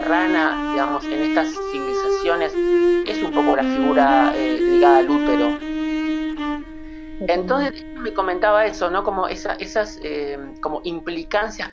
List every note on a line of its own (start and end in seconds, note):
0.00 0.50 D#4
0.50 1.01 D4
1.02 1.53 D#4
1.54 2.53 G4
2.53 3.04 F4
3.07 3.31 D#4
3.31 3.57 D4
3.57 4.07 C4
4.07 4.32 D4
4.32 4.57 D#4
4.57 5.07 F4
5.07 5.58 D4
5.60 6.37 D#4
6.37 6.61 D4
6.61 11.70 D#4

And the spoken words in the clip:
rana, digamos, en estas civilizaciones es un poco la figura eh, ligada al útero. Entonces me comentaba eso, ¿no? Como esas eh, como implicancias